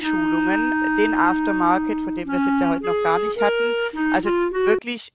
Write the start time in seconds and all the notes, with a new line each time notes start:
0.00 D#4
2.25 C#4
2.80 G#4
3.35 A#4
3.93 D#4
4.23 F4
4.51 F#4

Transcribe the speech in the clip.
Schulungen, den Aftermarket, von dem wir es jetzt ja heute noch gar nicht hatten. Also wirklich